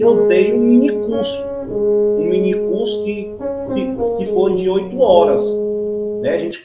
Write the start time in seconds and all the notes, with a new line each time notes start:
0.01 G#3
1.10 C#4
1.69 G#3
3.39 C#4
3.68 C4
3.98 A#3
4.25 G#3
4.51 F#3
5.10 G#3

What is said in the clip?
eu dei um mini curso. Um mini curso que, que foi de oito horas. Né? A gente